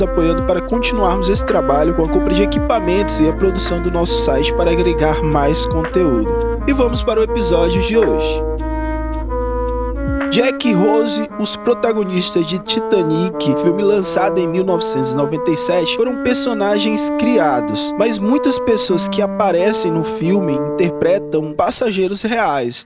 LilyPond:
\new Staff \with { instrumentName = "bassoon" } { \time 4/4 \tempo 4 = 89 c'4 b4 c'4 d'4 | dis'4 f'4 ais2 | b8. c'8 ais8 gis4 ais4 dis16~ | dis8. dis'4 b4 cis'4 d'16~ |
d'8. gis2 a4 d16~ | d8. e4 a4 b4 cis'16~ | cis'8. d'2~ d'16 b4 | g4 a4 d2 | }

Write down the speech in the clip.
apoiando para continuarmos esse trabalho com a compra de equipamentos e a produção do nosso site para agregar mais conteúdo. E vamos para o episódio de hoje. Jack e Rose, os protagonistas de Titanic, filme lançado em 1997, foram personagens criados, mas muitas pessoas que aparecem no filme interpretam passageiros reais.